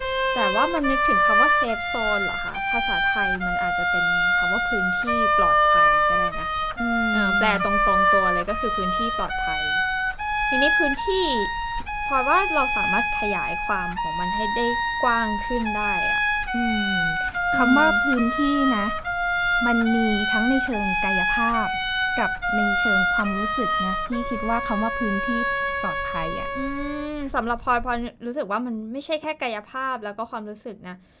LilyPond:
\new Staff \with { instrumentName = "oboe" } { \time 4/4 \tempo 4 = 71 c''4 d''4 f''4 g''4 | f''2 d''4. dis''8 | f''4 d''4 dis''4 fis''4 | gis''4 ais''4 gis''2~ |
gis''8 ais''2 gis''4 fis''8~ | fis''8 f''4 dis''4 f''4 fis''8~ | fis''8 gis''4 fis''4 f''4 dis''8~ | dis''8 cis''2.~ cis''8 | }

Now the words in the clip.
แต่ว่ามันนึกถึงคำว่า safe zone เหรอคะภาษาไทยมันอาจจะเป็น คำว่าพื้นที่ปลอดภัยก็ได้นะอืมเออแปลตรงๆตัวเลยก็คือพื้นที่ปลอดภัยทีนี้พื้นที่พลอยว่าเราสามารถขยายความของมันให้ได้กว้างขึ้นได้อะอืมคำว่าพื้นที่นะมันมีทั้งในเชิงกายภาพกับในเชิงความรู้สึกนะ พี่คิดว่าคำว่าพื้นที่ปลอดภัยอะ่ะอืมสำหรับพลอยพลอยรู้สึกว่ามันไม่ใช่แค่กายภาพแล้วก็ความรู้สึกนะ